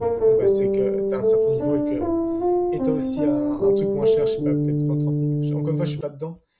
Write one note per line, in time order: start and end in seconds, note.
0.01 0.19 A#3
0.19 0.39 A3
0.41 1.20 G3
1.20 1.59 A3
1.59 1.99 D4
2.01 2.40 E4
2.40 2.79 F4
2.79 3.17 C4
3.17 3.57 D4
3.60 3.99 G3
3.99 4.38 A3
4.38 5.98 D3